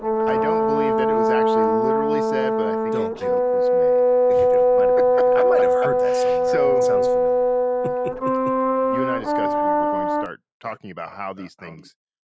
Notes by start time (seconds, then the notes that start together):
0.00 A3
3.16 B3
8.17 C4
9.24 D4